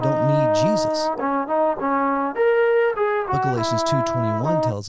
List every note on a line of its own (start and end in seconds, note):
0.00 1.18 D#4
1.19 1.47 C#4
1.47 1.76 D#4
1.79 2.35 C#4
2.35 2.94 A#4
2.96 3.25 G#4
3.27 3.56 F#4
3.56 4.43 E4
4.43 4.72 D#4